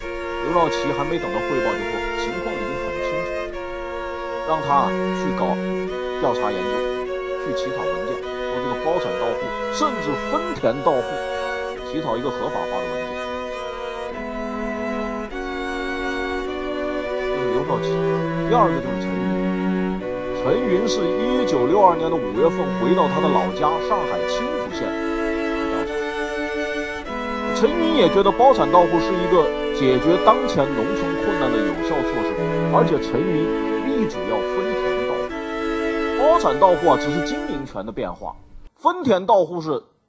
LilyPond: <<
  \new Staff \with { instrumentName = "violin" } { \time 4/4 \tempo 4 = 51 cis''4 f''4. dis''8 cis''4~ | cis''4 dis''4 cis''4 dis''4 | e''4 fis''4 dis''2 | e''4 fis''4 d''4 cis''4~ |
cis''4 b'2 cis''4 | d''4 e''4 fis''4 e''8 d''8 | cis''4 d''4 cis''4 b'4 | a'4 d''4 e''4 fis''4 | }
  \new Staff \with { instrumentName = "violin" } { \time 4/4 ais'4 c''8 ais'8 c''4 ais'4~ | ais'4 b'4 cis''4 b'4~ | b'4 cis''4 b'2~ | b'4 fis'4. b'4. |
ais'4 fis'2 ais'4 | b'4 a'2 b'4 | a'4. gis'8 a'4 gis'4 | e'4 b'4 a'2 | }
  \new Staff \with { instrumentName = "viola" } { \time 4/4 f'1 | fis'1 | gis'4 fis'2. | b4 cis'4 d'8 fis'8 g'8 e'8 |
cis'4 d'2 fis'4~ | fis'4 e'4 d'4 b4 | e'4 d'4 e'4. d'8 | cis'4 fis'4 e'4 d'4 | }
  \new Staff \with { instrumentName = "cello" } { \time 4/4 ais4 a2 ais4 | fis4 b4 ais4 b8 ais8 | gis4 ais4 b4. ais8 | gis4 ais4 b4 e4 |
fis4 b,2 fis4 | b4 cis'4 d'4 gis4 | a4 b4 cis'8 d'8 e'8 e8 | a4 b4 cis'4 d'4 | }
>>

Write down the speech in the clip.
刘少奇还没等到汇报，就说情况已经很清楚了，让他去搞调查研究，去起草文件，说这个包产到户，甚至分田到户，起草一个合法化的文件。这是刘少奇，第二个就是陈云，陈云是一九六二年的五月份回到他的老家上海青浦县搞调查。陈云也觉得包产到户是一个解决当前农村困难的有效措施，而且陈云力主要分田到户。包产到户啊，只是经营权的变化，分田到户是